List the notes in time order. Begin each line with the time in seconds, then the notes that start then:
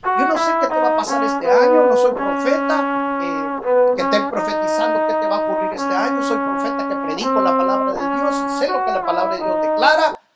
0.04 F#4
0.35 E4
0.70 D#4
1.08 C#4
1.43 B3
2.18 C#4
3.62 B3
3.97 C#4
4.33 D#4
5.75 C#4
7.23 C4
7.99 C#4
8.68 F#4
9.03 E4
9.40 D#4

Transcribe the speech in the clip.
Yo no sé qué te va a pasar este año, no soy profeta. Eh, que esté profetizando qué te va a ocurrir este año. Soy profeta que predico la palabra de Dios y sé lo que la palabra de Dios declara,